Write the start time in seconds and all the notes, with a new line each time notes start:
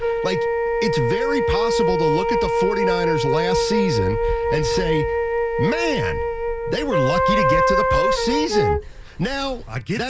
0.00 A#4
6.91 C5
8.16 A#4
8.49 G#4